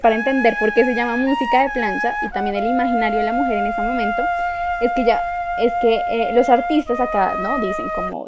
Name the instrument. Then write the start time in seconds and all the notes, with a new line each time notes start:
flute
0.02 G#5
1.26 A#5
1.66 G#5
2.31 F#5
2.53 F5
6.85 D#5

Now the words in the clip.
para entender por qué se llama música de plancha y también el imaginario de la mujer en ese momento, es que ya, es que eh, los artistas acá, ¿no? Dicen como,